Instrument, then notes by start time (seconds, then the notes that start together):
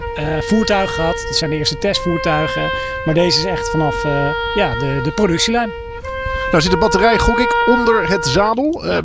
oboe
0.00 A#4
1.92 C5
3.17 A#4
6.03 C5
6.65 A#4